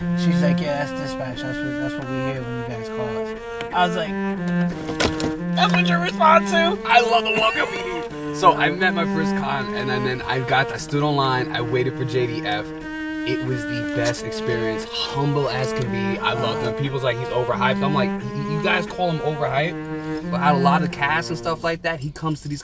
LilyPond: \new Staff \with { instrumentName = "cello" } { \time 4/4 \tempo 4 = 89 f4 c'4 d'4 c'8 ais8 | a4 ais8 a8 g8 f8 dis4 | f4 g4 a4 ais4 | d4 g4 gis4 ais4 |
dis2. dis'4 | d'4 a4 ais4 a8 g8 | a4 ais4 g4 gis4 | ais4 dis4 f4 ais,4 | }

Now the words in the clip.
She's like, yeah, that's dispatch. That's what that's what we hear when you guys call us. I was like. That's what you respond to? I love the welcome meeting. So I met my first con, and then, then I got, I stood online, I waited for JDF. It was the best experience, humble as can be. I loved him. People's like he's overhyped. I'm like, y- y- you guys call him overhyped, but out of a lot of casts and stuff like that, he comes to these